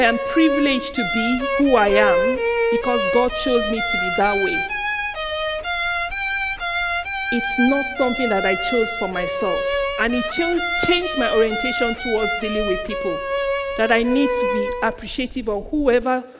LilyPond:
\new Staff \with { instrumentName = "violin" } { \time 4/4 \tempo 4 = 128 cis''2 f''4 cis''8 dis''8 | c''4 ais'4 cis''4 dis''4 | f''4 g''4 gis''4 dis''4 | f''4 g''4 f''4 g''4~ |
g''4 f''2~ f''8 cis''8~ | cis''4. dis''8 fis''8 f''4 dis''8~ | dis''8 f''4 fis''8 f''8 dis''4 cis''8~ | cis''2 b'2 | }